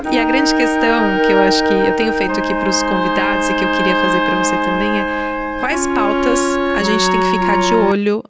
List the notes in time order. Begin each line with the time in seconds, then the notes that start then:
0.00 D#4 A#4 G5
1.14 D#3
2.26 G#3 C5 G#5
5.69 C#4 F4 C#5
6.79 F#3 F#4 A#5
7.38 F4